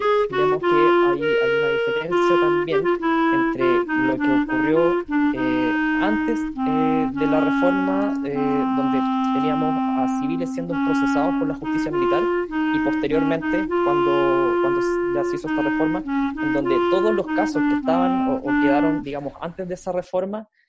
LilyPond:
\new Staff \with { instrumentName = "clarinet" } { \time 4/4 \tempo 4 = 101 gis'8 fis'8 f'4 ais'4. f'8~ | f'8 g'16 f'16 e'4 f'8 dis'8 d'8 dis'8 | f'8 d'8 dis'2 c'4 | cis'2 c'2~ |
c'2 cis'4. dis'8 | f'4 dis'4 cis'8 dis'8 f'4~ | f'2 dis'4 cis'8 dis'8 | f'4 dis'8 d'8 c'4 d'4 | }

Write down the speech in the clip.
vemos que hay, hay una diferencia también entre lo que ocurrió Eh, antes eh, de la reforma, eh, donde teníamos a civiles siendo procesados por la justicia militar, y posteriormente, cuando, cuando ya se hizo esta reforma, en donde todos los casos que estaban o, quedaron, digamos, antes de esa reforma,